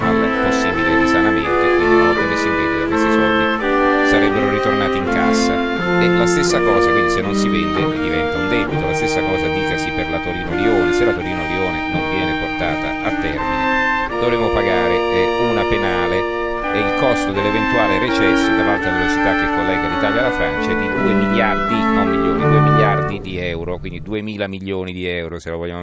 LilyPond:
<<
  \new Staff \with { instrumentName = "oboe" } { \time 4/4 \tempo 4 = 83 a'2 d''2 | c''4 d''4 dis''4 f''4~ | f''4 d''4 dis''4 f''4 | g''2~ g''8 f''4 g''8~ |
g''2~ g''8 a''4 ais''8~ | ais''2. g''4 | a''4 g''4 fis''8 g''8 fis''4~ | fis''4 e''2 d''4 | }
  \new Staff \with { instrumentName = "trumpet" } { \time 4/4 e'4 a'4 gis'8 a'8 b'4 | a'4 g'2 f'4 | a'4 ais'2.~ | ais'1~ |
ais'2~ ais'8 c''4 d''8~ | d''1 | c''4 ais'8 a'2~ a'8 | b'2 a'8 g'8 fis'4 | }
  \new Staff \with { instrumentName = "viola" } { \time 4/4 c'4 e'4 f'4 e'4~ | e'4 d'4 c'2 | f'2 dis'4. d'8 | dis'2~ dis'8 f'4 dis'8~ |
dis'2.~ dis'8 f'8~ | f'2. d'4 | dis'4 e'4 d'2~ | d'2 cis'4 a4 | }
  \new Staff \with { instrumentName = "double bass" } { \time 4/4 a8 b8 c'4 b8 a8 gis4 | a4 b4 c'4 a4 | f4 ais4 g8. dis16 ais4 | dis2~ dis8 d'4 dis'8~ |
dis'8 dis4 dis'8 d'8 c'4 ais8~ | ais2. b4 | c'4 cis'4 d'4. cis'8 | b8 a8 g4 a4 d4 | }
>>